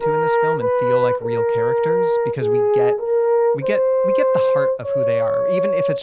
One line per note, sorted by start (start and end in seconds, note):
0.00 0.59 A#4
0.59 1.19 B4
1.21 2.37 A#4
2.37 2.97 G#4
2.98 3.58 A#4
3.61 4.81 C5
4.82 6.02 C#5